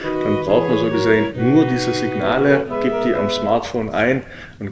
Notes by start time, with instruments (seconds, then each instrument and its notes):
0.00 tuba D#3, viola F#4, saxophone B4, clarinet D#5
0.45 tuba E3, viola G#4, clarinet C#5
0.88 tuba F#3, viola F#4, saxophone A#4
1.14 viola E4
1.33 tuba B2, viola D#4, saxophone F#4, clarinet B4
2.19 tuba B3
2.43 tuba A3, viola C#4
2.65 tuba G#3, viola B3, saxophone B4, clarinet E5
2.89 saxophone A#4
3.11 saxophone B4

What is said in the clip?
dann braucht man so gesehen nur diese Signale, gibt die am Smartphone ein und